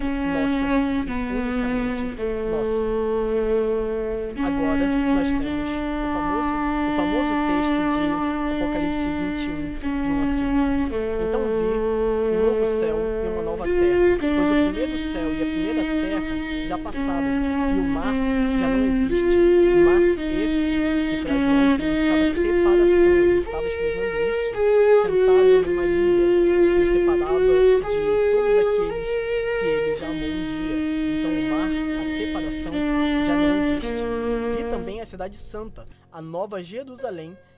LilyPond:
\new Staff \with { instrumentName = "viola" } { \time 4/4 \tempo 4 = 55 cis'4 b4 a2 | cis'4 d'2.~ | d'4 cis'4 a2~ | a8 f'8 d'8 dis'2 cis'8~ |
cis'8 c'4 f'4 dis'4 cis'8 | dis'8 f'4 ais'4 gis'8 fis'8 f'8~ | f'4 fis'8 gis'4 ais'4 dis'8~ | dis'2 d'4 ais4 | }